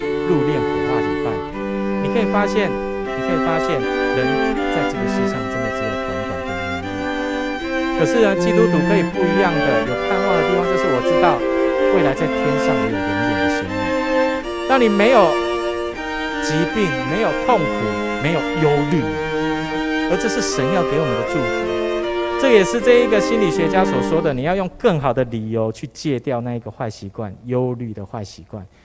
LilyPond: <<
  \new Staff \with { instrumentName = "violin" } { \time 4/4 \tempo 4 = 79 a'2 b'2 | e''4 g''4 f''8 e''4.~ | e''8 f''8 g''2 a''4 | g''4 f''4 e''8 d''8 c''4 |
f''4 g''4 a''4 ais''4~ | ais''4 g''2 f''4~ | f''4 g''2 dis''4 | f''8 dis''8 d''4 c''4 ais'4 | }
  \new Staff \with { instrumentName = "violin" } { \time 4/4 fis'2 g'2~ | g'1~ | g'2 c''2 | b'8 cis''8 d''4 c''4 g'4 |
c''4 ais'4 c''4 d''4~ | d''4 ais'4 c''2 | ais'2. c''4~ | c''4 ais'4 g'2 | }
  \new Staff \with { instrumentName = "viola" } { \time 4/4 d'1 | c'4 d'8 c'8 d'8 b8 c'4~ | c'4 d'4 e'4 f'8 e'8 | d'4 g'4. f'8 e'8 d'8 |
c'4 d'4 dis'4 f'4~ | f'4 dis'2. | d'4 dis'4. g'4. | f'2 dis'4 d'4 | }
  \new Staff \with { instrumentName = "cello" } { \time 4/4 d2 g2 | c'4 b8 a8 b8 g8 c'4~ | c'4 b4 c'4 f4 | g8 a8 b4 c'4 ais4 |
a4 d'4 c'4 ais4~ | ais4 dis'8 d'8 c'8 ais8 gis4 | ais4 dis4 dis'8 d'8 c'8 ais8 | a4 ais4 c'4 g4 | }
>>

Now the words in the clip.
入殓火化礼拜。你可以发现，你可以发现，人在这个世上真的只有短短的年日。可是呢，基督徒可以不一样的，有盼望的地方，就是我知道未来在天上，我有永远的生命。让你没有疾病，没有痛苦，没有忧虑啊。而这是神要给我们的祝福，这也是这一个心理学家所说的：你要用更好的理由去戒掉那一个坏习惯，忧虑的坏习惯。